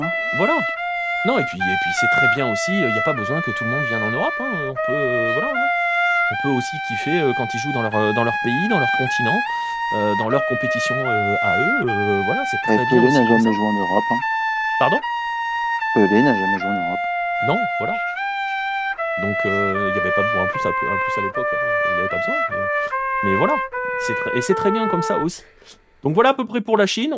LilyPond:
\new Staff \with { instrumentName = "trumpet" } { \time 4/4 \tempo 4 = 76 e''4 f''4 g''8 f''8 e''4 | d''2 dis''4 f''4 | g''2 gis''4 g''8 gis''8 | ais''4 dis''4 f''4 g''4 |
a''4 ais''4 a''4 ais''4 | a''4 f''2 g''4 | e''4 d''4 c''4 d''4 | e''8 d''8 c''4 b'4 a'4 | }